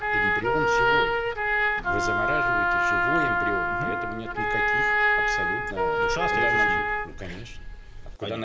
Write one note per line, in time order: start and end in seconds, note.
0.00 0.43 G#4
0.43 1.35 A#4
1.35 1.81 G#4
1.84 4.35 F4
4.35 5.73 G#4
5.76 6.18 A#4
6.18 7.10 G#4